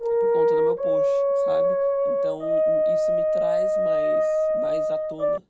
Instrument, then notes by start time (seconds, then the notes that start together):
horn
0.00 A#4
0.77 C#5
2.39 D#5
5.19 D5